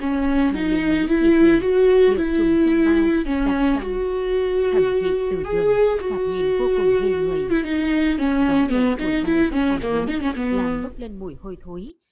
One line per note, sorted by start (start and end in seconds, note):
0.00 0.54 C#4
0.54 1.08 D#4
1.08 1.61 E4
1.61 2.15 F#4
2.16 3.25 E4
3.25 3.80 C#4
3.81 5.44 F#4
5.44 5.99 G#4
6.00 7.50 F#4
7.50 7.63 E4
7.64 8.18 D#4
8.18 8.69 C#4
8.69 8.96 B3
8.99 9.25 D#4
9.25 9.51 E4
9.51 9.79 C#4
9.82 10.07 A#3
10.07 10.20 D#4
10.20 10.34 C#4
10.35 10.90 B3